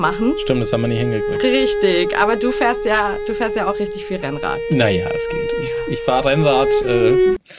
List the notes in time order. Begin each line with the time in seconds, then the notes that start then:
0.00 G#4
4.20 A#4
6.32 G#4
6.84 F#4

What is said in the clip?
machen. Stimmt, das haben wir nie hingekriegt. Richtig, aber du fährst ja, du fährst ja auch richtig viel Rennrad. Naja, es geht. Ich, ich fahre Rennrad, äh,